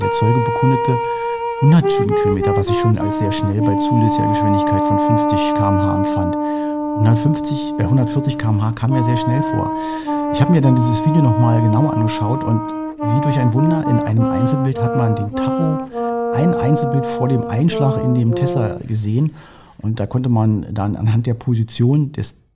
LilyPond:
\new Staff \with { instrumentName = "saxophone" } { \time 4/4 \tempo 4 = 102 ais'2. g'8 gis'8 | g'8 f'8 dis'4 d'2~ | d'1~ | d'2. dis'4~ |
dis'4 d'4 dis'2~ | dis'2 d'4 dis'8 d'8 | c'4 ais4 c'4 ais4~ | ais2 a4 f4 | }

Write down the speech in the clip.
Der Zeuge bekundete 100 Stundenkilometer, was ich schon als sehr schnell bei zulässiger Geschwindigkeit von 50 km/h empfand. 150, äh, 140 km/h kam mir sehr schnell vor. Ich habe mir dann dieses Video nochmal genauer angeschaut und wie durch ein Wunder in einem Einzelbild hat man den Tacho, ein Einzelbild vor dem Einschlag in dem Tesla gesehen und da konnte man dann anhand der Position des